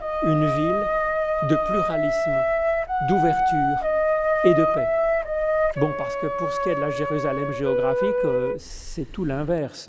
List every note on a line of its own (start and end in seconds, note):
0.00 1.90 D#5
1.90 2.85 E5
2.87 3.81 F#5
3.81 4.75 D#5
4.75 5.23 E5
5.24 5.72 D#5
5.74 7.63 C#5
7.63 8.58 B4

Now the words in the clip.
une ville de pluralisme, d'ouverture et de paix. Bon, parce que pour ce qui est de la Jérusalem géographique, euh, c'est tout l'inverse,